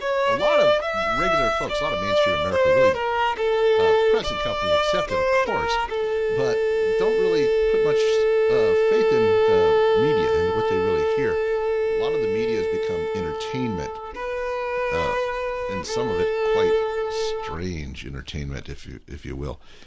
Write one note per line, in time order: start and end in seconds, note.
0.00 0.39 C#5
0.39 0.81 D5
0.81 1.66 E5
1.69 2.52 D5
2.52 2.93 C5
2.93 3.36 A#4
3.37 4.22 A4
4.23 5.07 D5
5.08 5.46 C5
5.46 5.88 A#4
5.89 14.13 A4
14.15 15.84 B4
15.87 17.56 A4